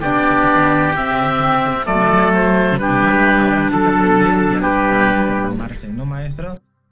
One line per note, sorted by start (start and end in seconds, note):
0.00 0.94 B3
0.00 0.93 D4
0.00 1.85 G4
0.00 0.94 D5
0.94 1.84 C4
0.94 1.86 C4
0.94 1.86 E5
1.84 2.77 F#3
1.84 2.76 A3
1.84 2.78 A4
1.84 2.32 D5
2.33 2.78 C5
2.77 3.69 G3
2.77 5.56 D4
2.77 3.71 G4
2.77 3.71 B4
3.71 4.65 F#3
3.71 4.61 A4
3.71 4.62 A4
4.61 5.57 G3
4.61 5.53 G4
4.61 5.54 B4